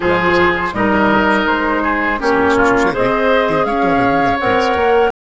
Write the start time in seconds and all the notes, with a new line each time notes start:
0.00 F3 F4 G#4 C5
0.72 G3 D#4 A#4 D#5
1.46 G#3 C5
1.82 G#4
2.18 A#3 C#4 G4 C#5
2.56 F4
2.91 C4 G#4 C5 D#5
3.64 C#4 C#5 F5
4.39 C4 A#4 F#5
4.76 A#3